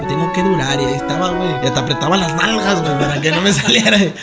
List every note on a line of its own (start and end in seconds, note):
0.00 0.64 F#3
0.00 0.31 F#4
0.00 0.65 C#5
0.00 0.63 A5
0.33 0.64 E4
0.64 0.95 B3
0.64 0.95 D4
0.64 2.22 B4
0.64 1.89 F#5
0.96 1.28 C#4
0.96 1.27 E4
1.27 1.58 D#4
1.27 1.58 F#4
1.58 1.86 B3
1.58 1.89 D#4
1.86 2.48 E4
1.86 2.53 E4
1.86 2.50 G#5
2.22 2.49 A#4
2.49 2.80 D#4
2.49 3.11 A4
2.49 2.80 C5
2.49 3.11 F#5
2.82 3.11 C#4
2.82 3.11 C#5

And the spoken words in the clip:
Tengo que durar. Y ahí estaba, güey. Y hasta apretaba las nalgas, güey, para que no me saliera.